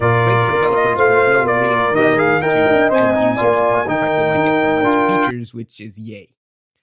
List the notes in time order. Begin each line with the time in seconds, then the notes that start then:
0.00 A#2 F4 A#4 D5
0.49 A#3
0.74 D#5
0.95 A3 C5 F5
1.43 A#3 A#4 D5
1.91 D#3 G4 D#5
2.16 G#4 F5
2.41 D#4 A#4 D#5 G5
2.67 D4
2.89 C4 C5 G#5
3.14 D#4
3.35 A#3 F4 D5
3.87 D#3 D#4 A#4 G5
4.34 D#4
4.80 D4 F4